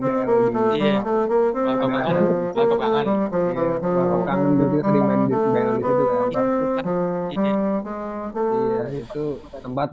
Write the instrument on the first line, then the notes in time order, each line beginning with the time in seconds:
bassoon
0.00 C4
0.25 A#3
0.53 A3
0.78 G3
1.03 A3
1.28 A#3
1.53 C4
2.07 F3
2.54 A#3
2.79 A3
3.04 G3
3.31 F3
3.54 E3
3.81 F3
4.29 F#3
4.81 G3
5.29 A3
5.81 B3
6.33 C4
6.83 F3
7.34 G3
7.83 G#3
8.33 A3